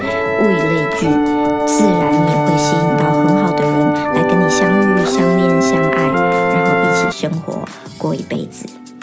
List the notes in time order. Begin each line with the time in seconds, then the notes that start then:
0.00 C#4 E4 A4 E5
1.02 D4 F#5
2.06 D3
3.07 D4
4.04 G4 D5
4.10 B3
5.10 C4 E5
6.11 F3 A4 F5